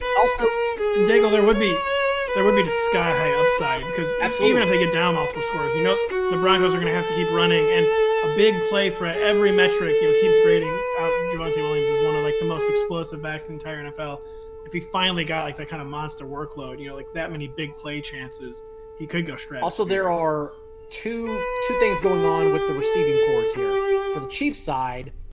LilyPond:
\new Staff \with { instrumentName = "violin" } { \time 4/4 \tempo 4 = 79 b'8 ais'8 gis'4 cis''4 b'8 ais'8 | b'8. ais'16 b'2 ais'4 | fis'4 a'2. | gis'4 a'4 b'4 a'4~ |
a'8 gis'8 a'2.~ | a'1~ | a'1 | b'4 g'4 a'4 g'4 | }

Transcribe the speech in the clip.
Also, in Dago, there would be there would be the sky high upside because Absolutely. even if they get down multiple scores, we know the Broncos are going to have to keep running and a big play threat. Every metric, you know, keeps grading out Javonte Williams as one of like the most explosive backs in the entire NFL. If he finally got like that kind of monster workload, you know, like that many big play chances, he could go straight. Also, there are two two things going on with the receiving corps here. For the Chiefs side,